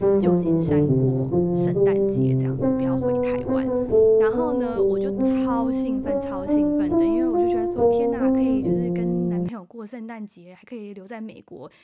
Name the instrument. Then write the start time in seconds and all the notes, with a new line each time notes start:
tuba
0.00 G3
0.22 F3
0.43 E3
0.67 D3
0.87 C3
1.31 F3
1.74 G3
2.15 C3
2.61 C4
3.00 B3
3.47 C4
3.65 B3
3.90 A3
4.33 B3
4.75 G3
5.17 C4
6.05 C#4
6.46 D4
6.91 E4
7.33 F4
7.78 A#3
8.19 C4
8.64 F3